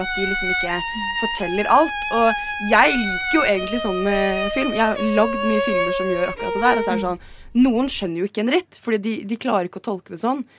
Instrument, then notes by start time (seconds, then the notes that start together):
violin
0.00 F#5
0.68 A#5
1.40 G#5
2.83 F#5
3.56 D#5
4.95 C#5
6.36 A#4